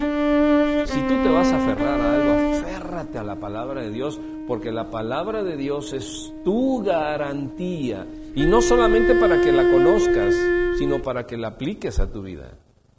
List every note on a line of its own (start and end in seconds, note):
0.00 0.88 D4
0.88 1.76 C4
1.78 2.63 D4
2.63 8.37 D#4
8.37 11.02 F4